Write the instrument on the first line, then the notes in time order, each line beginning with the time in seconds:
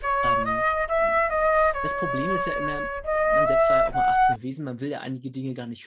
flute
0.02 C#5
0.44 D#5
0.88 E5
1.29 D#5
1.73 C#5
3.04 D#5
3.45 E5
3.92 F#5